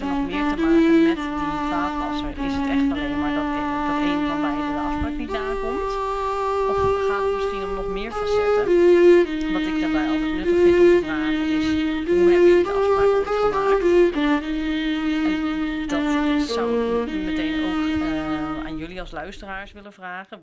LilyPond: \new Staff \with { instrumentName = "viola" } { \time 4/4 \tempo 4 = 102 cis'8 d'8 e'4 d'2 | cis'4 d'2.~ | d'4 g'2.~ | g'4.~ g'16 gis'4 f'4 dis'16~ |
dis'4.~ dis'16 f'4 dis'4~ dis'16~ | dis'8 f'4 g'4 gis'8 g'8 f'8 | d'8 dis'2~ dis'8 d'4 | ais4 dis'2. | }